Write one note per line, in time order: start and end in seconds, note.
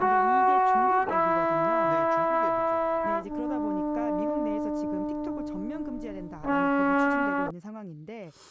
0.00 1.07 F#4
1.09 3.23 E4
3.23 6.43 D4
6.43 7.50 C#4